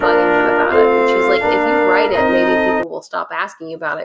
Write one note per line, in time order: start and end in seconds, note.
0.00 0.71 A#3
0.00 0.69 D4
0.00 1.41 F4
0.00 0.70 A#4
0.69 1.43 A3
0.69 1.40 C4
0.69 2.12 F5
1.40 2.15 A#3
1.40 2.11 D4
1.40 2.47 A#4
2.12 2.83 C4
2.12 2.83 D#4
2.12 2.83 D#5
2.47 2.83 A4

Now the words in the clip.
bugging him about it. And she's like, "If you write it, maybe people will stop asking you about it